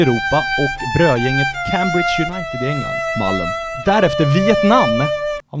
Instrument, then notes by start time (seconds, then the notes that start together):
violin
0.00 G5
0.78 A5
1.16 G5
1.53 F5
2.32 E5
3.85 D5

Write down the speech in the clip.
Europa och brödgänget Cambridge United i England. Mallen. Därefter Vietnam av